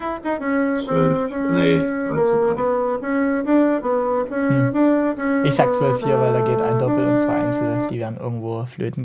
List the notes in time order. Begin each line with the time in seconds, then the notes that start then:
0.00 E4
0.24 D#4
0.39 C#4
0.86 C4
1.29 C#4
2.14 A#3
2.55 B3
3.01 C#4
3.44 D4
3.81 B3
4.30 C#4
4.72 D4
5.16 C#4
5.56 B3
6.00 A3
6.85 D4